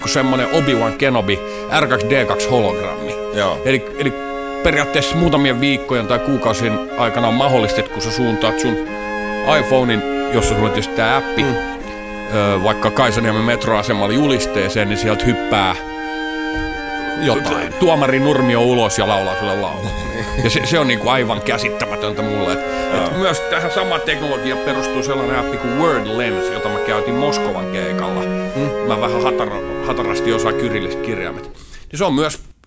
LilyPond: <<
  \new Staff \with { instrumentName = "violin" } { \time 4/4 \tempo 4 = 61 e''4 dis''2. | f''2 dis''4 f''4 | g''4 gis''4 f''4 g''4 | gis''2 dis''4 f''4 |
g''2 gis''4 g''4 | gis''4. dis''4 f''4 fis''8~ | fis''8 gis''4 f''4 fis''4 f''8 | dis''2 cis''2 | }
  \new Staff \with { instrumentName = "violin" } { \time 4/4 cis''4 c''2. | cis''2 dis''4 cis''8 c''8 | ais'4 c''4 gis'4 ais'4 | c''2. ais'4~ |
ais'2 c''4 cis''4 | c''2~ c''8 cis''4.~ | cis''8 dis''4 cis''2~ cis''8~ | cis''4 c''4 gis'2 | }
  \new Staff \with { instrumentName = "viola" } { \time 4/4 gis'1~ | gis'1 | dis'2 cis'2 | dis'2 gis'4 f'4 |
dis'1~ | dis'4. gis'2 ais'8~ | ais'8 gis'2 fis'8 gis'4 | ais'4 gis'8 fis'8 f'2 | }
  \new Staff \with { instrumentName = "cello" } { \time 4/4 cis'4 gis2. | cis'2 c'4 cis'4 | dis'4 gis4 cis'8 b8 ais4 | gis2 c'4 d'4 |
dis'4 d'4 c'4 ais4 | gis2~ gis8 cis'8 c'8 ais8~ | ais8 c'4 cis'8 c'8 ais4 gis8 | fis4 gis4 cis2 | }
>>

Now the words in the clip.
kuin semmoinen Obi-Wan Kenobi R2D2-hologrammi. Joo. Eli, eli periaatteessa muutamien viikkojen tai kuukausien aikana on mahdollista, että kun sä suuntaat sun iPhonein, jossa sulla on tietysti tämä appi, mm. vaikka Kaisaniemen metroasemalla julisteeseen, niin sieltä hyppää Jotain. tuomari Nurmio ulos ja laulaa sulle laulun. ja se, se on niinku aivan käsittämätöntä mulle. Et, et myös tähän samaan teknologiaan perustuu sellainen appi kuin Word Lens, jota mä käytin Moskovan keikalla. Mm. Mä vähän hatara, hatarasti osaan kyrillistä kirjaimet. Niin se on myös